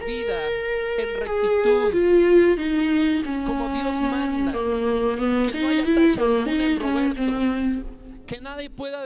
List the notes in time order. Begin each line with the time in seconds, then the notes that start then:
0.00 A#4
1.26 G#4
1.92 F4
2.57 D#4
3.25 C#4
4.53 A#3
5.17 B3
5.53 D#4
5.85 E4
6.17 A#3
6.46 D#4
6.81 C#4
7.16 C4